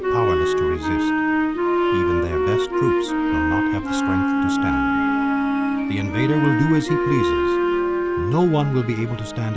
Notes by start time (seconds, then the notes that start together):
0.00 F#4
0.79 D#4
1.54 F4
2.27 F#4
2.70 F4
3.04 D#4
3.81 C#4
6.08 D#4
6.85 F4